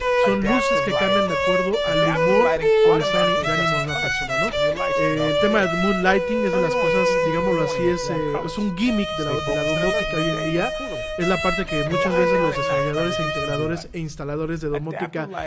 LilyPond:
\new Staff \with { instrumentName = "violin" } { \time 4/4 \tempo 4 = 139 b'4 cis''4 d''4 cis''4 | d''4 b'4 a'4 d''4 | e''4 fis''4 e''8 d''8 cis''4 | d''4 e''4 b'2~ |
b'1~ | b'8 dis''2.~ dis''8~ | dis''2 e''4 dis''8 cis''8 | b'4 cis''4 dis''2 | }